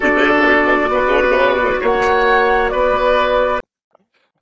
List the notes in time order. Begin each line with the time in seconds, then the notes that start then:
0.00 D4 F#4 A4 D5
0.89 B3 B4
1.80 A#3 C#5 F#5
2.69 B3 B4 D5